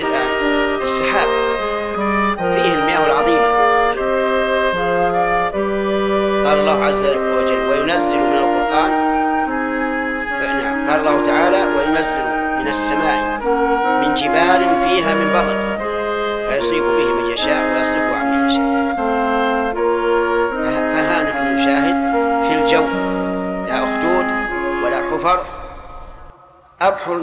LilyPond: <<
  \new Staff \with { instrumentName = "flute" } { \time 4/4 \tempo 4 = 76 dis''2. g''4 | f''4 dis''4 f''4 d''4~ | d''4 dis''4 f''4 g''4 | gis''2. g''4 |
gis''4 fis''4 f''4 dis''4~ | dis''4 cis''4 dis''4 f''4~ | f''4 cis''4 dis''4 f''4~ | f''4 dis''2 cis''4 | }
  \new Staff \with { instrumentName = "oboe" } { \time 4/4 ais'4 c''4. d''8 dis''4 | d''4 c''4. d''8 b'4~ | b'4 c''4 ais'2 | gis'2 ais'2 |
c''4 ais'4 gis'8 cis''4. | c''4 ais'4 gis'4. ais'8 | c''4 ais'4~ ais'16 gis'4.~ gis'16 | ais'2 gis'2 | }
  \new Staff \with { instrumentName = "clarinet" } { \time 4/4 g'2 gis'4 ais'4~ | ais'8 gis'8 g'4 gis'4 g'4~ | g'2 f'4 dis'4~ | dis'4 cis'8 dis'8 f'4 dis'4~ |
dis'4 cis'8 dis'8 f'4 ais'4 | gis'4 f'4 dis'4 cis'4 | c'4 f'4 dis'4 cis'4~ | cis'2 c'4 f'4 | }
  \new Staff \with { instrumentName = "bassoon" } { \time 4/4 dis'8 d'8 c'8 ais8 gis8 g8 f8 dis8 | ais4 c'4 f4 g4~ | g4 c'4 d'4 dis'4 | c'4 cis'4 d'4 dis'4 |
gis4 ais8 c'8 cis'4 g4 | gis4 ais4 c'4 cis'4 | a4 ais4 c'4 cis'4 | ais4 fis4 gis4 cis4 | }
>>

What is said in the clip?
الآن السحاب فيه المياه العظيمة. قال الله عز وجل وينزل من القرآن نعم قال الله تعالى وينزل من السماء من جبال فيها من برد فيصيب به من يشاء ويصرفه عن من يشاء. فها- نحن نشاهد في الجو لا أخدود ولا حفر أبحر